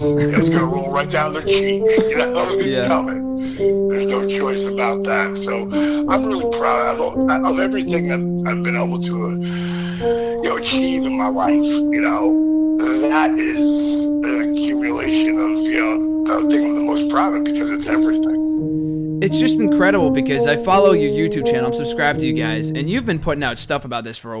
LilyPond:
\new Staff \with { instrumentName = "tuba" } { \time 4/4 \tempo 4 = 84 d8 e8 fis4 g8 a8 b8 g8 | c'4 g2. | d'8 c'8 ais4 c'4 f4~ | f2 ais4 c'4 |
d'4 dis'2 d'4~ | d'4 dis'2 d'4~ | d'4 dis'4 dis4 dis'8 d'8 | c'8 ais8 gis4 ais4 dis4 | }